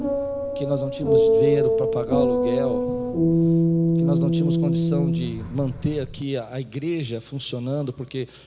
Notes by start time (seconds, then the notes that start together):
0.00 C#4
1.04 A3
2.10 B3
3.13 E3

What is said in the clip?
que nós não tínhamos dinheiro para pagar o aluguel, que nós não tínhamos condição de manter aqui a, a igreja funcionando, porque